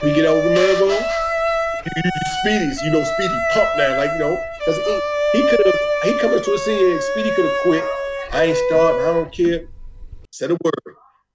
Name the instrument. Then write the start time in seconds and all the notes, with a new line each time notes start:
violin
0.00 D5
0.89 E5
1.84 F#5
2.76 E5
4.59 D5
6.44 C#5
8.33 B4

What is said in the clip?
We get over Mervo. You, you, Speedy's, you know, Speedy pumped now, like, you know, because he, he could have, he coming to a senior, Speedy could have quit. I ain't starting. I don't care. Said a word.